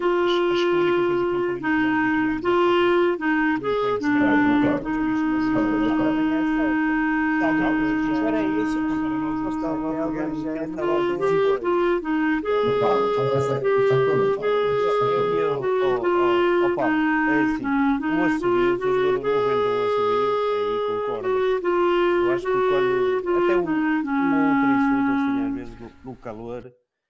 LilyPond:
\new Staff \with { instrumentName = "clarinet" } { \time 4/4 \tempo 4 = 75 f'2 dis'4 f'4 | dis'8 gis'8 d'4 dis'2~ | dis'1~ | dis'4. f'8 g'8 f'8 dis'8 gis'8~ |
gis'4 g'4 gis'4. fis'8 | f'4 dis'4 cis'8 dis'8 f'8 fis'8 | gis'2~ gis'8 fis'8 f'4 | fis'4 f'8 dis'8 cis'2 | }